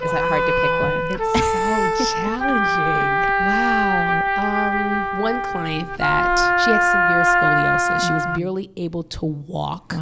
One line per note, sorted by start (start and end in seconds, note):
0.00 1.18 B4
1.18 2.38 A4
2.38 5.98 G4
5.98 8.38 F4